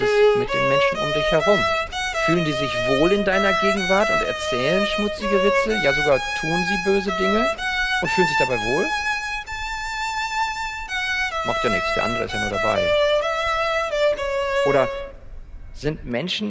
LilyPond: \new Staff \with { instrumentName = "violin" } { \time 4/4 \tempo 4 = 127 gis'4 cis''4 dis''4 e''4 | fis''8 e''8 dis''2 e''4 | fis''8 e''8 dis''2 cis''4 | fis''4 gis''2 e''4 |
fis''4 a''4 gis''2 | a''2. fis''4 | e''2 fis''8 e''8 d''4 | e''4. d''8 cis''2 | }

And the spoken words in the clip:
es mit den Menschen um dich herum? Fühlen die sich wohl in deiner Gegenwart und erzählen schmutzige Witze? Ja, sogar tun sie böse Dinge und fühlen sich dabei wohl? Macht ja nichts, der andere ist ja nur dabei. Oder sind Menschen